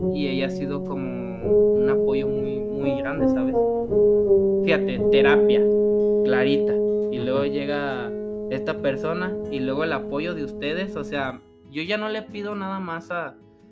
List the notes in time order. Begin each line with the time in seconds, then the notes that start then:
0.00 F#3
1.43 G#3
2.82 C#4
3.19 C4
3.52 A#3
3.90 G#3
4.25 G3
4.97 G#3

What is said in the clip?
Y ella ha sido como un apoyo muy, muy grande, ¿sabes? Fíjate, terapia clarita. Y luego llega esta persona y luego el apoyo de ustedes. O sea, yo ya no le pido nada más a,